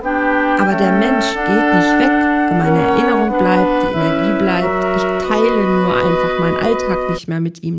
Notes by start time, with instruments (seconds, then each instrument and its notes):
0.00 bassoon B3, clarinet D4, oboe G4, flute G5
0.68 clarinet A3, bassoon C#4, oboe A4
1.33 bassoon D4, clarinet D4, flute F#5
2.61 bassoon A#3, clarinet C#4, oboe C#5
3.27 bassoon B3, clarinet D4, oboe B4
3.93 bassoon C#4, clarinet E4, flute E5
4.57 bassoon F#3, clarinet F#4, oboe A#4
5.22 bassoon B3, oboe B4, flute D#5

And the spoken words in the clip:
Aber der Mensch geht nicht weg. Meine Erinnerung bleibt, die Energie bleibt. Ich teile nur einfach meinen Alltag nicht mehr mit ihm.